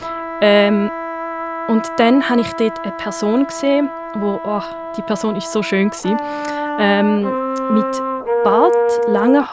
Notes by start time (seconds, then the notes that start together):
0.00 E4
6.03 D4
7.21 C4
8.24 A#3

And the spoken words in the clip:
Ähm, und dann habe ich dort eine Person gesehen, wo, oh, die Person ist so schön ähm, mit Bart, langen